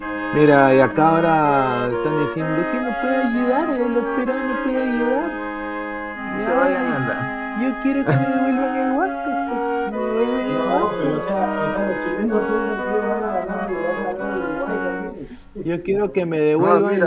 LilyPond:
<<
  \new Staff \with { instrumentName = "flute" } { \time 4/4 \tempo 4 = 127 c''4. cis''8 dis''2 | cis''4 dis''4 f''4 dis''4 | cis''4 c''4 ais'4 c''4~ | c''4 dis''2.~ |
dis''4 f''4 fis''4 f''4 | fis''4 dis''2 cis''4 | dis''4 b'4 cis''4 dis''4 | e''8 dis''8 cis''4 b'4 ais'4 | }
  \new Staff \with { instrumentName = "oboe" } { \time 4/4 gis'2 ais'4 c''4 | ais'4 gis'2.~ | gis'8 g'8 gis'4 g'4 gis'4~ | gis'1~ |
gis'1 | ais'4 b'2. | ais'4 gis'4 fis'2 | e'8 fis'8 gis'4 fis'8 f'8 fis'4 | }
  \new Staff \with { instrumentName = "clarinet" } { \time 4/4 dis'2. gis'4 | f'4 dis'4 cis'4 c'4 | cis'4 dis'2.~ | dis'4 c'2.~ |
c'4 cis'4 dis'4 cis'4~ | cis'4 fis'4 gis'2 | dis'2 cis'4 b4~ | b8 ais8 gis4 cis'2 | }
  \new Staff \with { instrumentName = "bassoon" } { \time 4/4 gis,4 gis4 g4 gis4 | ais4 c'4 cis'4 gis4 | ais4 c'8 cis'8 dis'8 dis8 gis4~ | gis1~ |
gis4 cis'4 c'4 cis'4 | ais4 b8 ais8 gis8 fis8 f4 | g4 gis4 ais4 b8 ais8 | gis8 fis8 e8 dis8 cis4 fis4 | }
>>